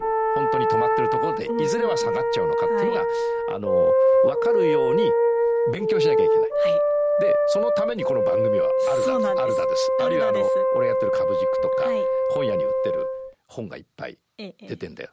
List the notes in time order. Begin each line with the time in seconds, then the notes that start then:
0.00 A4
1.45 A#4
3.63 C5
4.33 A#4
5.78 A4
6.50 D5
7.97 C5